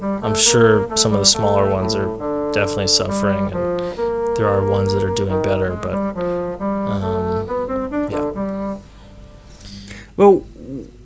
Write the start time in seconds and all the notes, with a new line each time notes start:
0.00 G3
0.21 A3
0.44 A#3
0.89 A3
1.09 G3
1.33 A3
1.78 A2
2.18 D3
3.07 G3
3.52 F3
3.96 A#3
5.28 D#3
5.67 G#3
5.91 G3
6.14 F3
6.59 G3
7.00 A3
7.47 B3
7.67 C4
7.91 D4
8.10 D3
8.34 G3